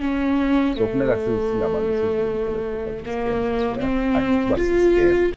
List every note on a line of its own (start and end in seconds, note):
0.00 0.76 C#4
0.76 3.04 A3
3.05 3.79 A#3
3.79 4.55 C4
4.56 5.32 F4